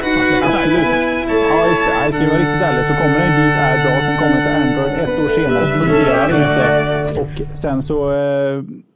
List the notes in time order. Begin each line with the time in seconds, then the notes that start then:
0.00 D#4 F#4 B4 F#5
0.42 E4 G#5
0.83 B3
1.27 A3 C#5 A5
2.10 D3 D4 A4 F#5
4.19 D4
4.81 C#4
5.05 B3 B4
5.26 A3
5.46 G3 E5
5.86 A3 C#4 A4
6.11 G4
6.29 D3 A3 F#4 D5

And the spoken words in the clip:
Man släpper iPhone först. Ja, just det. Jag ska vara riktigt ärlig så kommer den dit är bra. Sen kommer den till Android ett år senare. Fungerar bättre. inte. Och sen så, eh,